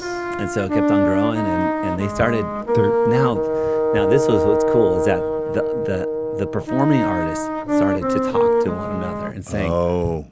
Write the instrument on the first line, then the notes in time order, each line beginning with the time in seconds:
bassoon
0.00 F4
0.68 D4
1.33 D#4
1.98 G#3
2.65 A#3
3.32 D#3
6.65 D#4
7.66 D4
8.00 C4
8.32 A#3
8.65 G#3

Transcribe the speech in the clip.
And so it kept on growing, and, and they started Thir- now. Now this was what's cool is that the the the performing artists started to talk to one another and saying, Oh.